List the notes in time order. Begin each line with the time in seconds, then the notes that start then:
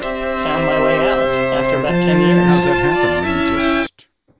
0.00 C4 G4 C5 E5
1.24 C3
1.86 F3 F4 A5
2.62 F4
2.93 D5
3.23 C#4 E4 E5
3.56 G5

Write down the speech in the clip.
found my way out after about ten years. How's that happen? I mean, just